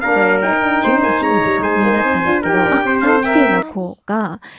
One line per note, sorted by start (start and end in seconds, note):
0.00 0.42 A#3
0.00 0.41 D4
0.00 0.83 A#4
0.00 0.40 F5
0.41 2.21 D#4
0.41 0.61 D#4
0.41 1.01 G5
0.61 0.81 D4
0.83 1.02 C4
0.83 1.23 C5
1.02 1.21 A#3
1.02 1.21 G#5
1.21 1.41 G#3
1.21 1.62 C#5
1.21 1.62 A#5
1.45 1.60 G3
1.60 1.80 G#3
1.60 2.42 C5
1.60 2.43 G#5
1.83 2.03 A#3
2.03 2.23 C4
2.21 2.44 D4
2.21 2.42 F4
2.42 2.64 D#4
2.42 3.03 G4
2.42 2.82 A#4
2.42 3.00 G5
2.64 2.83 D4
2.83 3.62 C4
2.83 3.24 C5
3.00 3.23 A4
3.00 3.20 F5
3.21 3.62 A#4
3.21 3.62 E5
3.21 3.61 G5